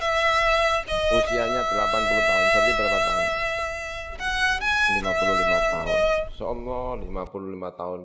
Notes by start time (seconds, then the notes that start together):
0.00 E5
0.87 D#5
1.26 E5
4.19 F#5
4.60 G#5
5.03 E5
5.85 D#5